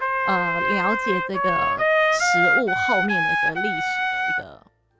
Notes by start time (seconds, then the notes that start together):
0.00 C5
1.33 C#5
1.78 D#5
2.19 F5
2.67 F#5
3.08 G#5
3.54 F#5